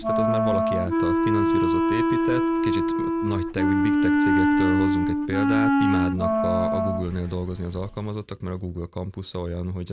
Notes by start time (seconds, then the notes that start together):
0.00 A3
0.87 E4
3.55 D4
5.28 C#4
6.16 A3